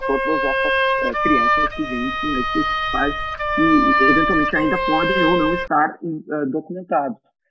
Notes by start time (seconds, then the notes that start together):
0.00 C5
1.13 D5
1.70 D#5
3.38 D5
4.54 C5